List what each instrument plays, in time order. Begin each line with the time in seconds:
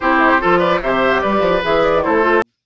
0.00 bassoon C4, clarinet E4, oboe G4, flute C5
0.40 bassoon F3, clarinet F4, oboe A4
0.59 oboe B4, flute D5
0.81 bassoon C3, clarinet G4, oboe C5, flute E5
1.21 bassoon G3, oboe B4, flute D5
1.40 bassoon F3
1.62 bassoon E3, clarinet G#4, flute E5
1.83 flute D5
2.02 bassoon A3, clarinet E4, oboe A4, flute C5
2.22 clarinet F4